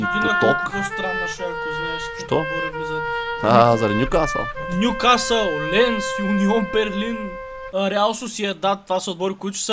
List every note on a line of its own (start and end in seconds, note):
0.01 0.69 F4
0.70 0.89 G4
0.89 1.35 A4
1.38 2.29 A#4
2.30 2.71 C5
2.71 3.62 A#4
3.64 4.10 C5
4.11 4.55 D5
4.55 7.73 C5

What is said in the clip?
година поток. колко по-странна ще, ако знаеш какви отбори влизат. А, заради Нюкасъл. Нюкасъл, Ленс, Юнион Берлин, Реал Сосиедад, това са отбори, които са...